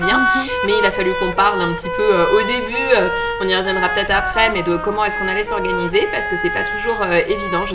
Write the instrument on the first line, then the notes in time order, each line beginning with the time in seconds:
oboe
0.00 F#4
0.47 B4
0.69 A#4
0.91 B4
1.35 A#4
1.83 B4
2.71 A#4
3.63 G#4
4.12 F#4
4.33 F4
4.53 D#4
5.00 G#4
5.46 A#4
5.91 G#4
7.27 C#5